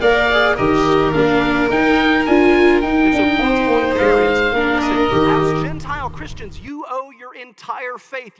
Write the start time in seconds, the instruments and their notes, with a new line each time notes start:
0.00 tuba A#3, viola A#4, violin D5, oboe F5
0.31 viola G#4
0.54 tuba D#3, viola G4, violin A#4, oboe D#5
1.12 tuba A#3, viola D4, oboe F5
1.69 tuba D#4, viola D#4, oboe G5
2.25 tuba D4, viola F4, oboe G#5
2.81 viola D#4, tuba D#4, oboe G5
3.13 tuba D4
3.40 tuba C4, violin C5
3.67 tuba A#3
3.98 tuba G#3, oboe F5
4.52 tuba A#3, viola D4, violin A#4
4.81 oboe D#5
5.10 tuba D#3, viola G4